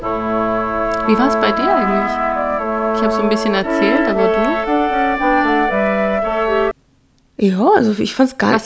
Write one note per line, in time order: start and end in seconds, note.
0.00 1.02 A2
0.00 1.55 A3
0.00 3.62 E4
0.00 1.56 C#5
1.02 1.54 A3
1.55 2.58 G#3
1.55 2.60 B3
1.55 2.34 E5
2.35 2.58 D5
2.58 3.61 A3
2.58 3.62 A3
2.58 3.62 C#5
3.62 4.13 C#4
3.62 4.14 E4
3.62 4.13 A4
3.62 4.65 E5
4.13 4.65 A3
4.13 5.18 A4
4.13 4.66 C#5
4.65 4.90 D4
4.65 6.22 D5
4.65 5.16 F#5
4.90 5.16 C#4
5.18 5.42 B3
5.18 5.67 D4
5.18 5.45 G5
5.42 5.68 A3
5.42 5.70 F#5
5.67 6.22 G3
5.67 6.19 B4
5.67 6.71 E5
6.21 6.71 A3
6.21 6.47 A4
6.21 6.71 C#5
6.47 6.71 G4